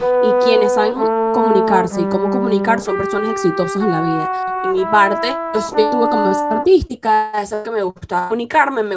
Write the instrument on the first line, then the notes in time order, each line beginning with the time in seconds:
trombone
0.00 B3
0.97 A3
1.90 G3
2.86 G4
3.80 F#4
4.76 E4
5.73 D4